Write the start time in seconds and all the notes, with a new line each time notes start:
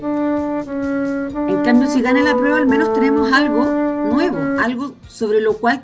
0.00 D4
0.65 C#4
1.33 D4
2.03 B3
2.66 A3
3.32 D4
4.31 C#4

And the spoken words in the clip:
En cambio, si gana la prueba, al menos tenemos algo nuevo, algo sobre lo cual